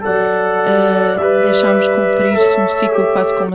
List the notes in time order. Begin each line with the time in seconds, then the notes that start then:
0.00 A4 D5 F#5
0.06 F#3
1.17 G3 B4 E5
2.33 A3 A4 C#5
2.92 G4